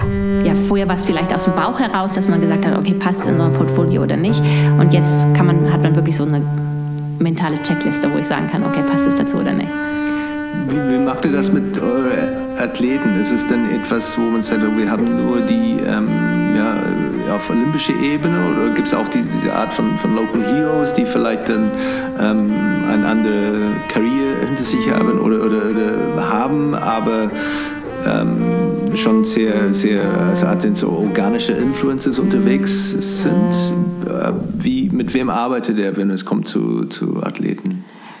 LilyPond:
\new Staff \with { instrumentName = "double bass" } { \time 4/4 \tempo 4 = 56 g4 fis4 g4 c4 | d2. d'4 | cis'4 d'4 b8 g8 c'4 | d'4 dis'8 d'8 c'4 d'4 |
dis'4 d'4 dis'4 b4 | c'4 d'4 dis'4 a4 | ais4 dis'8 d'8 c'8 ais8 a8 g8 | f4 ais8 gis8 g4 f4 | }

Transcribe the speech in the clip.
ja, vorher war es vielleicht aus dem Bauch heraus, dass man gesagt hat, okay, passt es in so ein Portfolio oder nicht. Und jetzt kann man, hat man wirklich so eine mentale Checkliste, wo ich sagen kann, okay, passt es dazu oder nicht. Wie, wie macht ihr das mit euren Athleten? Ist es denn etwas, wo man sagt, oh, wir haben nur die ähm, ja, auf olympischer Ebene oder gibt es auch diese, diese, Art von, von Local Heroes, die vielleicht dann ähm, eine andere Karriere hinter sich haben oder, oder, oder haben, aber ähm, schon sehr, sehr also so organische Influences unterwegs sind. Äh, wie, mit wem arbeitet er, wenn es kommt zu, zu Athleten?